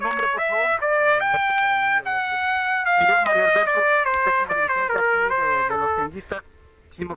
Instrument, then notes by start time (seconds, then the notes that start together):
trumpet
0.00 C#5
0.37 E5
0.81 D5
1.20 G5
2.05 F#5
2.85 F5
3.25 D#5
3.66 D5
4.05 C5
4.48 D5
4.68 C5
4.89 A#4
5.29 C5
5.69 A4